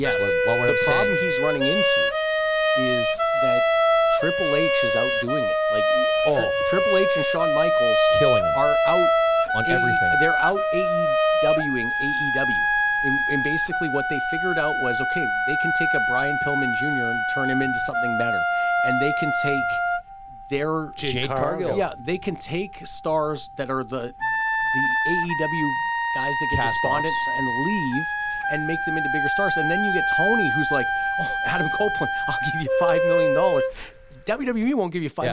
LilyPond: \new Staff \with { instrumentName = "clarinet" } { \time 4/4 \tempo 4 = 57 b'4. cis''8 dis''4 e''4 | cis''4 dis''4 cis''4 dis''4 | e''4 fis''4 dis''4 gis''4~ | gis''4 fis''2.~ |
fis''4 f''2 g''4~ | g''2. a''4 | ais''2~ ais''8 gis''8 g''4~ | g''2. c''4 | }